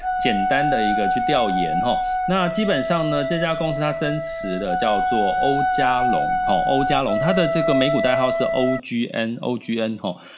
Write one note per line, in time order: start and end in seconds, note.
0.00 2.32 F#5
2.32 4.65 E5
4.65 7.01 F#5
7.06 8.80 E5